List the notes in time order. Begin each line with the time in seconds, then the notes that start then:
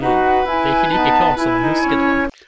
0.00 D#4 F#4 B4 F#5
0.44 E4 G#5
0.91 B3 D#4 A5
1.36 E4 G#5
1.61 D#4
1.82 C#4 C#5